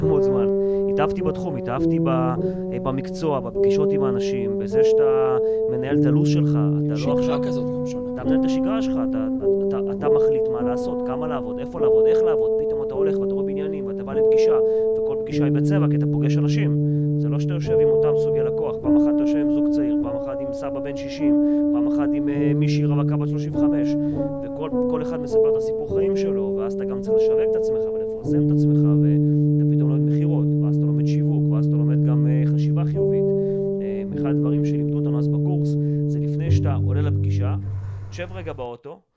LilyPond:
\new Staff \with { instrumentName = "tuba" } { \time 4/4 \tempo 4 = 51 g4 fis8 e8 fis4 g4 | a4 d4 b4 c'4 | g8 a8 b4 a4 g4 | a4 d2 a4 |
d'4 cis'4 d'4 d4 | d'8 cis'8 b8 a8 g4 a4 | d1 | g4 d2 g,4 | }